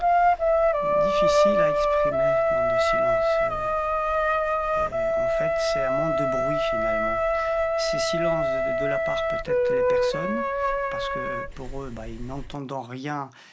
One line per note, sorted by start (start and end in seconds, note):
0.00 0.35 F5
0.39 0.72 E5
0.72 2.11 D5
2.11 3.49 E5
3.49 4.88 D#5
4.91 9.44 E5
9.46 10.11 B4
10.11 11.51 C#5